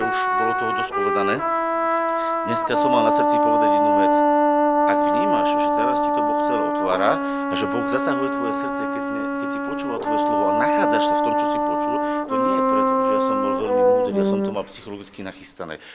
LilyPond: \new Staff \with { instrumentName = "trombone" } { \time 4/4 \tempo 4 = 132 fis'2 g'4 e'4~ | e'2 d'2~ | d'1~ | d'2.~ d'16 cis'8.~ |
cis'1~ | cis'2 d'2~ | d'2. c'4~ | c'2 b4 g4 | }